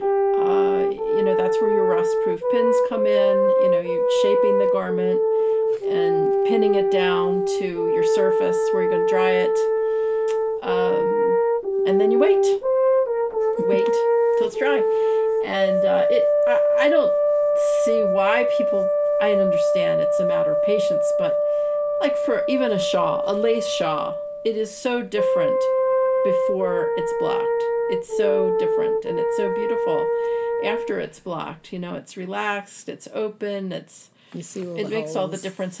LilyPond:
\new Staff \with { instrumentName = "horn" } { \time 4/4 \tempo 4 = 62 g'4 a'4. b'8 c''4 | b'4 a'4 g'2 | a'2. ais'4 | g'4 c''8 ais'16 a'16 ais'4 a'4 |
d''1~ | d''1~ | d''2 c''4. ais'8~ | ais'4 a'4 ais'2 | }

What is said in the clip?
uh, you know that's where your rust proof pins come in you know you're shaping the garment and pinning it down to your surface where you're going to dry it. Um, and then you wait. Wait till it's dry. And uh, it I, I don't see why people i understand it's a matter of patience but like for even a shawl, a lace shawl, it is so different before it's blocked. It's so different and it's so beautiful after it's blocked. You know, it's relaxed, it's open, it's You see all it makes all the difference